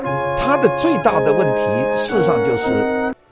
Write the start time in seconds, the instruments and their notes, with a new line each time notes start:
0.00 tuba C#3, trombone F4, horn C#5, trumpet G#5
1.06 tuba G#3, trombone D#4, horn C5
2.08 tuba A#3, trombone C#4, horn A#4, trumpet F#5
2.61 tuba C4, trombone D#4